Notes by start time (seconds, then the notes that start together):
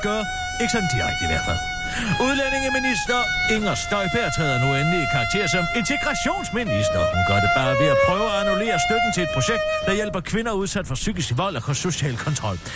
0.00 F#5
2.05 G#5
3.06 F#5
3.60 F5
6.66 D#5
7.13 F5
7.64 C#5
8.14 D#5
8.66 F5
9.16 D#5